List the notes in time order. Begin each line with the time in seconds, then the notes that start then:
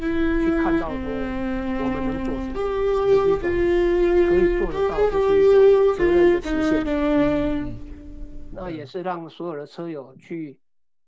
0.00 E4
0.86 C4
2.54 G4
3.41 F4
4.71 G4
4.92 G#4
5.11 G4
5.97 F4
6.44 D#4
6.85 D4